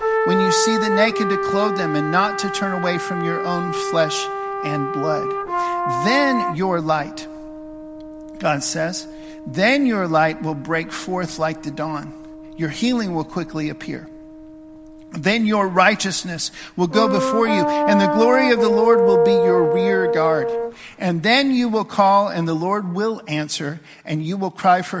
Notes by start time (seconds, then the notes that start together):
0.00 A4
1.10 G4
5.46 F4
6.56 D#4
16.90 C4
17.46 D4
18.54 A#3